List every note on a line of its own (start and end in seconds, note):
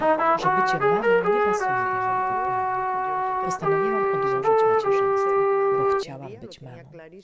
0.00 0.18 D#4
0.18 0.39 E4
0.42 0.80 F#4
0.80 1.00 G#4
1.02 1.22 A#4
1.23 1.60 G#4
1.60 3.61 F#4
3.63 4.43 G4
4.43 4.83 A4
4.83 6.03 G4